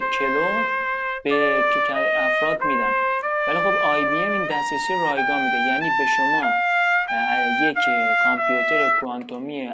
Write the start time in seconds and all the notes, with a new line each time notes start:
0.00 C5
1.29 D5
1.93 D#5
2.60 C5
3.22 D5
4.50 A#5
5.16 G5
5.81 A5
6.42 F5
7.07 G5
7.75 F5
8.37 E5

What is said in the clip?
کلود به افراد میدن. ولی خب آی بی ام این دسترسی رایگان میده. یعنی به شما یک کامپیوتر کوانتومی